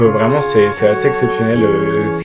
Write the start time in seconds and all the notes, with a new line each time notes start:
0.00 C#3 F4 G#4 C#5
0.77 F#3 F#4 A4
1.49 E3 C#4 G#4